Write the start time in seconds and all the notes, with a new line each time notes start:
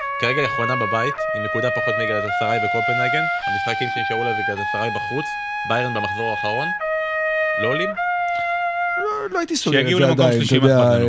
0.00 C#5
1.17 D#5
2.26 F5
3.41 G5
4.55 G#5
6.80 D#5
7.96 F5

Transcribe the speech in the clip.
כרגע היא אחרונה בבית, עם נקודה פחות מגלת אסריי וקופנהגן, המשחקים שנשארו לה זה גלת אסריי בחוץ, ביירן במחזור האחרון, לא עולים? לא, לא הייתי סוגר את זה עדיין, אתה יודע,